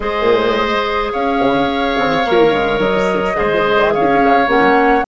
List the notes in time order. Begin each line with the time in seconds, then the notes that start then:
0.00 G#3 G#4 C5 D#5
1.12 C#4 C#5 F5
1.97 C4
2.25 A#3 A#4
2.52 G#3
2.79 F#3 D#5
3.34 G#4 C5
3.40 G#3
3.92 C#4 C#5 F5
4.46 A#3 C#4 F#5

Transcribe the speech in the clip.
e, on, 12 Eylül 1980'de murad edilenlerin